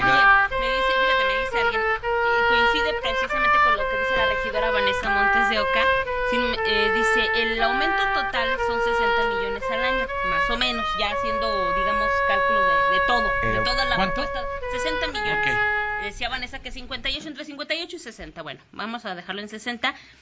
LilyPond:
\new Staff \with { instrumentName = "oboe" } { \time 4/4 \tempo 4 = 119 g'4 c''2 ais'8 a'8 | ais'2 c''8 d''4 c''8~ | c''4 b'4 g'4 c''4 | b'4 a'2 g'4~ |
g'8 c''8 ais'2 c''4 | cis''4 dis''4 cis''2~ | cis''1~ | cis''4 b'4 gis'2 | }